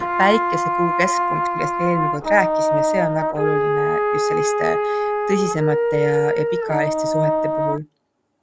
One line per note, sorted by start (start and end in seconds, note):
0.00 2.20 F4
2.24 3.35 D#4
3.35 5.57 G#4
5.57 6.68 A#4
6.68 7.78 D#4